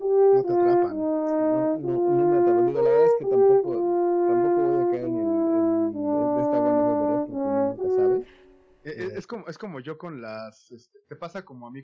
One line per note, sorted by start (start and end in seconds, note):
0.00 0.43 G4
0.43 0.88 F4
0.88 1.80 D#4
1.83 2.74 F4
2.74 3.20 A#4
3.22 3.63 G4
3.63 5.00 F4
5.01 5.93 E4
5.93 7.29 D4
7.29 7.75 C#4
7.78 8.23 F#4